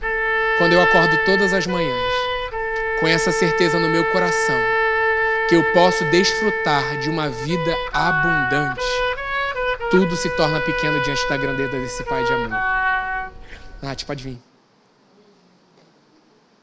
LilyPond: \new Staff \with { instrumentName = "oboe" } { \time 4/4 \tempo 4 = 144 a'1 | b'2 a'2~ | a'1~ | a'1~ |
a'2 b'4 fis'4~ | fis'4 b'4 cis''4 b'8 ais'8 | b'1~ | b'4 ais'4 fis'2 | }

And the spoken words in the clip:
Quando eu acordo todas as manhãs, com essa certeza no meu coração, que eu posso desfrutar de uma vida abundante, tudo se torna pequeno diante da grandeza desse Pai de amor. Nath, pode vir.